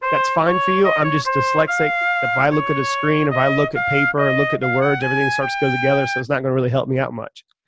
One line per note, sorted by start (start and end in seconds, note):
0.01 0.43 C5
0.45 0.84 C#5
0.84 1.03 D#5
1.03 1.24 C#5
1.25 1.67 C5
1.67 2.50 F5
2.50 3.30 C#5
3.30 3.72 D#5
3.74 4.16 F5
4.17 4.59 D#5
4.61 4.81 F5
4.81 5.01 F#5
5.01 5.41 G#5
5.41 6.24 G5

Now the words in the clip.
That's fine for you. I'm just dyslexic. If I look at a screen, if I look at paper, look at the words, everything starts to go together. So it's not going to really help me out much.